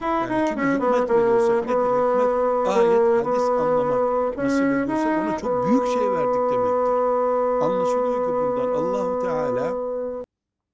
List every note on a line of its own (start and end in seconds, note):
0.00 0.27 E4
0.29 0.56 D#4
0.56 0.79 C#4
0.79 1.06 B3
1.08 1.62 A#3
1.66 2.73 B3
2.73 3.23 A#3
3.23 4.31 B3
4.36 4.87 C#4
4.87 5.41 D#4
5.42 10.24 B3